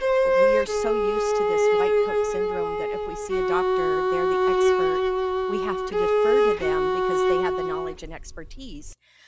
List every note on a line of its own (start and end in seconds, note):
0.00 0.66 C5
0.66 3.28 G#4
3.28 5.91 F#4
5.91 6.57 G#4
6.61 7.93 F#4